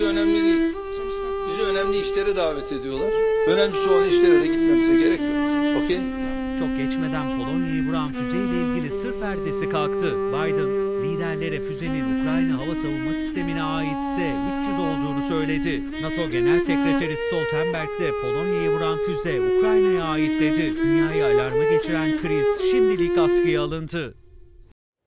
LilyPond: \new Staff \with { instrumentName = "viola" } { \time 4/4 \tempo 4 = 81 e'4 g'2. | a'4 g'8 f'8 e'4 d'4 | c'2. b4 | g1 |
c'4 dis'4 cis'2~ | cis'4. dis'8 f'8 cis'8 ais'4 | gis'2 fis'4 dis'4 | e'8 gis'8 a'8 dis'8 gis'8 fis'8 f'4 | }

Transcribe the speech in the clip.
da önemli değil. Bizi önemli işlere davet ediyorlar. Önemlisi olan işlere de gitmemize gerek yok. Okey? Çok geçmeden Polonya'yı vuran füzeyle ilgili sır perdesi kalktı. Biden, liderlere füzenin Ukrayna hava savunma sistemine aitse 300 olduğunu söyledi. NATO Genel Sekreteri Stoltenberg de Polonya'yı vuran füze Ukrayna'ya ait dedi. Dünyayı alarma geçiren kriz şimdilik askıya alındı.